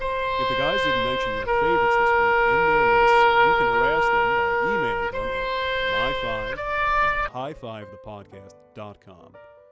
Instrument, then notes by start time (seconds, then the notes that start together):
oboe
0.00 C5
1.46 A#4
5.13 C5
6.56 D5